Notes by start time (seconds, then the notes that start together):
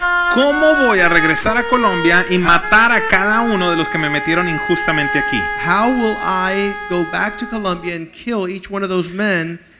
0.00 F4
0.49 F#4
0.95 G#4
1.44 A#4
2.42 F#4
2.61 G#4
2.90 A4
3.12 G#4